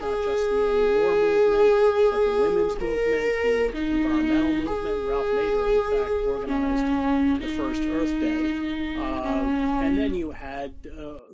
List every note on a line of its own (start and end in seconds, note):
0.00 2.77 G#4
2.80 3.73 A#4
3.73 4.65 D#4
4.66 6.47 G#4
6.47 7.39 C#4
7.40 9.22 D#4
9.22 10.14 C#4